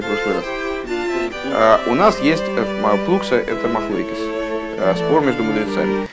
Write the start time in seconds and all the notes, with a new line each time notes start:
0.00 F4 A4 C5 F5
0.40 E4 G4 G5
0.86 D4 F4 F5 A5
1.08 C4 E5
1.30 B3 G4 D5 G5
1.50 F5
1.71 C4 E5
1.99 C5
2.16 G3 D5
2.61 B4
3.47 G#3 E4 E5
3.91 A3 A4 C#5
4.77 F3 A3 D5
5.00 E3
5.19 D3 D4 F5
5.63 G3 G4 A#4